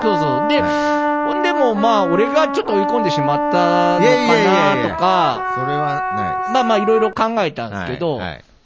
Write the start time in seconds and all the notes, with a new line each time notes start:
0.00 D4
1.74 C#4
2.69 D4
4.89 E4
5.34 F#4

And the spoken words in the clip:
そうそう。で、はいほんでもう、まあ、俺がちょっと追い込んでしまったのいやいやいやかいやなとか、それはないです。まあまあ、いろいろ考えたんですけど、はいはい